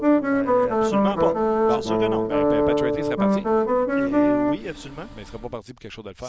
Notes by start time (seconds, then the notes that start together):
0.00 D4
0.21 C#4
0.44 B3
0.69 A3
0.90 G3
1.15 E3
1.33 A3
1.84 A2
2.29 D3
3.16 G3
3.43 A3
3.65 B3
3.86 C#4
4.11 D4